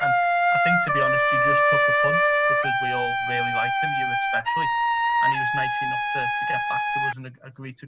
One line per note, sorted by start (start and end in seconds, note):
0.00 0.87 F5
0.87 2.62 D5
2.62 4.41 G5
4.45 5.33 A#5
5.33 7.12 G#5